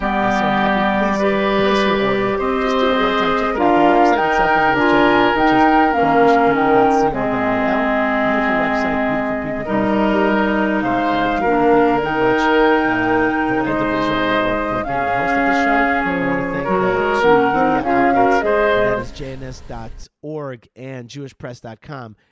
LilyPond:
<<
  \new Staff \with { instrumentName = "flute" } { \time 4/4 \tempo 4 = 101 d''1 | dis''2 f''4 g''4 | gis''4 g''4 f''4 g''4 | dis''1~ |
dis''2~ dis''16 f''4.~ f''16~ | f''16 g''2~ g''8. dis''4~ | dis''4 f''2 cis''4~ | cis''4 fis''4 f''4 dis''4 | }
  \new Staff \with { instrumentName = "oboe" } { \time 4/4 g'2 b'2 | c''2 ais'2~ | ais'1 | gis'1~ |
gis'16 ais'2 c''4 ais'8.~ | ais'2. c''4~ | c''4 gis'2. | ais'2 gis'8 ais'8 c''4 | }
  \new Staff \with { instrumentName = "clarinet" } { \time 4/4 b2 g'2~ | g'4 gis'4 f'4 dis'4 | f'4 dis'4 cis'2 | c'1~ |
c'16 dis'2. d'8.~ | d'16 dis'2.~ dis'8.~ | dis'4 cis'2. | fis'4 cis'8 dis'8 f'8 fis'8 gis'4 | }
  \new Staff \with { instrumentName = "bassoon" } { \time 4/4 g1 | c'2 d'4 dis'4 | d'4 dis'4 ais4 dis4 | gis1~ |
gis16 g2 gis4 ais8.~ | ais16 dis2~ dis8. gis4~ | gis4 cis'2 f4 | fis8 gis8 ais8 c'8 cis'4 gis4 | }
>>